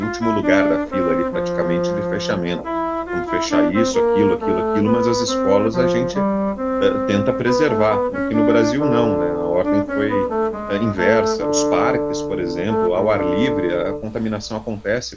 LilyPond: \new Staff \with { instrumentName = "bassoon" } { \time 4/4 \tempo 4 = 137 f'8 e'8 d'4 c'4 f4~ | f2 e'4 f'8 e'8 | d'8 c'8 ais4 a4 b4 | c'4 f4 g4 c'4~ |
c'4 b8 a8 b8 cis'8 d'4 | d2 d'8 cis'8 b8 a8 | gis4 a4 d2~ | d4 a8 a,8 d2 | }